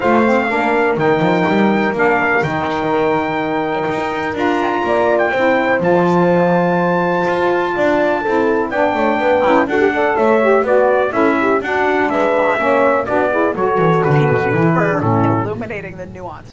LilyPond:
<<
  \new Staff \with { instrumentName = "trumpet" } { \time 4/4 \tempo 4 = 124 f''2 g''2 | f''4 g''2.~ | g''4 ais''4.~ ais''16 g''4~ g''16 | a''1~ |
a''2 g''2 | fis''4 e''4 d''4 e''4 | fis''4 e''2 d''4 | cis''4 b'2 a'4 | }
  \new Staff \with { instrumentName = "horn" } { \time 4/4 c''4 ais'2.~ | ais'1~ | ais'2 d''4 c''4~ | c''1 |
d''4 a'4 d''8 cis''8 b'4 | a'8 d''8 cis''4 b'4 a'8 g'8 | fis'4 b'4 cis''4 fis'8 gis'8 | a'2~ a'8 gis'8 e'4 | }
  \new Staff \with { instrumentName = "saxophone" } { \time 4/4 f'8 c'8 d'4 dis'2 | d'4 dis'2.~ | dis'4 f'2 e'4 | f'1~ |
f'4 e'4 d'4. e'8 | fis'16 g'16 a'4 g'8 fis'4 e'4 | d'2 cis'4 d'8 e'8 | fis'2 e'8. d'16 cis'4 | }
  \new Staff \with { instrumentName = "double bass" } { \time 4/4 a4 ais4 dis8 f8 g4 | ais4 dis2. | dis'4 d'4 ais4 c'4 | f2. f'4 |
d'4 c'4 b8 a8 b8 cis'8 | d'4 a4 b4 cis'4 | d'4 gis4 ais4 b4 | fis8 e8 d8 b,8 e4 a,4 | }
>>